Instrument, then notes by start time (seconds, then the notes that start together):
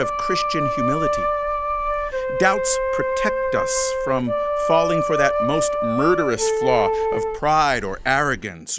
flute
0.00 D5
2.11 C5
4.26 D5
6.36 A4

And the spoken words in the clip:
of Christian humility. Doubts protect us from falling for that most murderous flaw of pride or arrogance